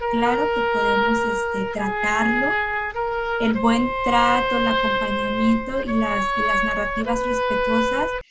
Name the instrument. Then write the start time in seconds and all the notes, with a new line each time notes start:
oboe
0.00 A#4
1.77 G#4
2.94 A#4
3.54 C5
5.86 C#5
7.05 B4